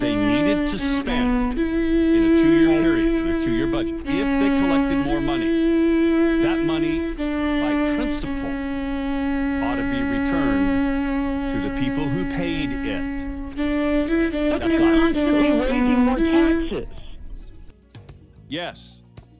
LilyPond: \new Staff \with { instrumentName = "viola" } { \time 4/4 \tempo 4 = 115 d'4. cis'8 b4 e'4~ | e'2.~ e'8. cis'16~ | cis'4.~ cis'16 e'2~ e'16~ | e'4.~ e'16 d'2 cis'16~ |
cis'1~ | cis'1~ | cis'2 d'4 e'8 d'8 | e'4 d'4 b4 e'4 | }